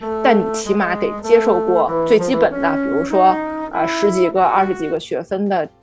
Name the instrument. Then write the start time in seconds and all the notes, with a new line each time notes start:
bassoon
0.01 A3
0.64 G#3
1.22 A3
1.87 E3
2.18 F3
2.31 E3
2.49 C#4
3.09 D#4
3.71 E4
4.35 F#4